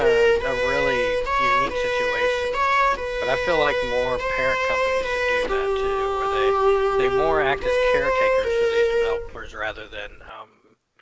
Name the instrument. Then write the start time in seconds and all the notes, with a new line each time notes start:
viola
0.00 A#4
0.40 B4
1.25 C#5
1.70 B4
2.53 C#5
2.96 B4
4.19 C5
5.04 B4
5.48 G4
7.62 B4
8.03 C5
8.44 A#4